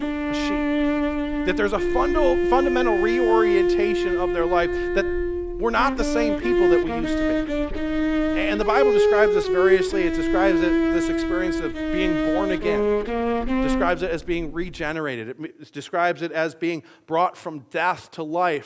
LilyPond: \new Staff \with { instrumentName = "viola" } { \time 4/4 \tempo 4 = 138 d'1 | f'1~ | f'1~ | f'4~ f'16 c'8 d'4 f'4 ais16~ |
ais16 dis'4 d'8 dis'2 gis'16~ | gis'4.~ gis'16 fis'4 e'4~ e'16~ | e'2. dis'4~ | dis'4 gis4 ais4 c'4 | }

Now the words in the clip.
a sheep. That there's a fundamental reorientation of their life, that we're not the same people that we used to be. And the Bible describes this variously. It describes it, this experience of being born again, describes it as being regenerated, it describes it as being brought from death to life,